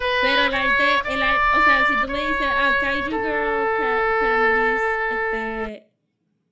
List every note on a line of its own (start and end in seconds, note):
0.00 0.50 B4
0.51 1.03 C#5
1.03 2.07 D5
2.07 3.10 C#5
3.11 5.69 A4